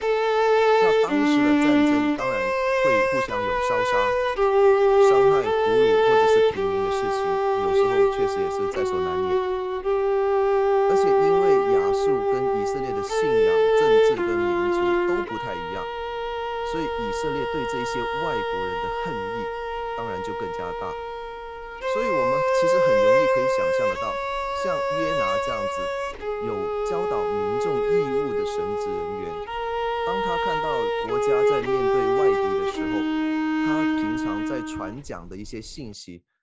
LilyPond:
\new Staff \with { instrumentName = "violin" } { \time 4/4 \tempo 4 = 55 a'4 d'4 c''4 b'4 | g'4 a'4 g'2 | fis'4 g'2. | a'4 f'4 ais'2~ |
ais'1 | c''2 cis''2 | gis'2. ais'4~ | ais'8 gis'8 g'4 dis'2 | }